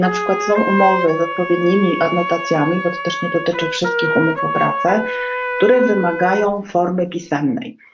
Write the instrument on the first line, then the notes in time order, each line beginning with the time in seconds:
trumpet
0.00 G#4
0.55 C5
1.06 C#5
3.52 B4
3.83 A#4
4.35 C#5
4.86 B4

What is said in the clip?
na przykład są umowy z odpowiednimi adnotacjami, bo to też nie dotyczy wszystkich umów o pracę, które wymagają formy pisemnej.